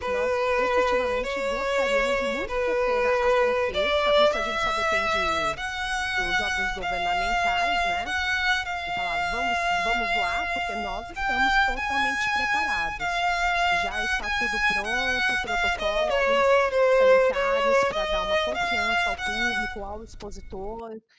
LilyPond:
\new Staff \with { instrumentName = "violin" } { \time 4/4 \tempo 4 = 97 b'2 cis''2 | b'2 d''4 e''4~ | e''4 fis''2 f''4~ | f''4 fis''4 f''2~ |
f''2 g''4 gis''4~ | gis''4 f''4. fis''8 gis''4 | fis''4 f''8 dis''8 cis''4 c''4 | cis''4 dis''4 f''4 fis''4 | }